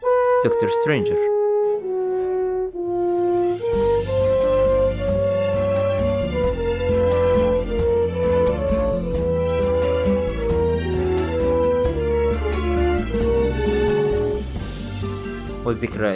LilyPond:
\new Staff \with { instrumentName = "horn" } { \time 4/4 \tempo 4 = 133 b'4 ais'4 gis'2 | fis'2 f'2 | ais'4 c''2 cis''4~ | cis''2 b'8 ais'8 b'4~ |
b'4 ais'4 b'4 cis''4 | b'2. ais'4 | fis'4 b'4. ais'4 gis'16 fis'16 | f'4 ais'4 gis'2 | }